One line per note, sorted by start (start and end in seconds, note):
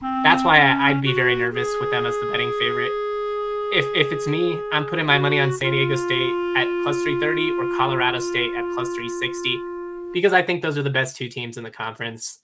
0.01 0.52 C4
0.53 1.03 C#4
1.03 1.51 F#4
1.51 5.07 G#4
5.08 5.59 F#4
5.61 10.18 F4